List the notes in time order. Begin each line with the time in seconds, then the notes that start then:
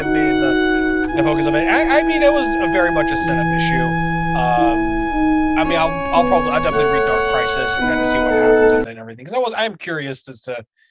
0.00 D#4 F#4 B4 F#5
1.07 E4 G#5
3.21 E3
4.57 E4
5.10 D#4
5.64 C#4 C#5
6.14 B3
6.71 A3 F#5
7.78 B3 D#4 B4
8.30 A4